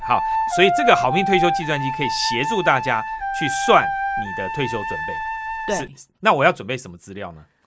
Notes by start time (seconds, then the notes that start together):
0.00 A5
0.50 F5
1.07 G5
1.60 A5
3.19 G5
4.23 A5